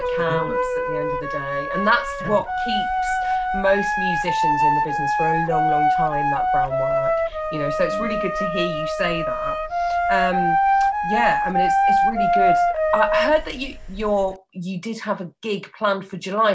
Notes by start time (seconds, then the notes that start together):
0.00 B4
1.21 C#5
2.45 F#5
3.63 G#5
4.25 A5
4.87 G#5
5.48 F#5
6.09 G#5
6.36 F#5
6.69 E5
7.31 D#5
9.69 F5
10.31 G5
10.90 G#5
11.53 G5
12.14 F5
12.73 D#5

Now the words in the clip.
that counts at the end of the day, and that's yeah. what keeps most musicians in the business for a long, long time. That groundwork, you know. So it's mm. really good to hear you say that. Um, yeah, I mean, it's it's really good. I heard that you your you did have a gig planned for July.